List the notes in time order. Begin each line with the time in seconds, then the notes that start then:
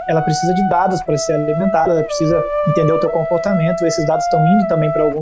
0.00 F#5
1.05 E5
2.08 D5
3.07 E5
4.10 F5
4.61 E5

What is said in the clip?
ela precisa de dados para ser alimentada, ela precisa entender o teu comportamento, esses dados estão indo também para algum